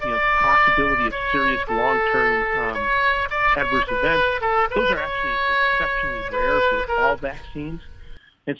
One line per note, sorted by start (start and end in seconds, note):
0.00 1.10 D5
1.11 1.66 C#5
1.67 2.73 A4
2.73 3.28 C#5
3.30 3.57 D5
3.58 3.85 C#5
3.87 4.40 B4
4.40 4.68 A4
4.70 4.96 B4
4.96 6.32 C#5
6.32 6.87 B4
6.88 7.15 A#4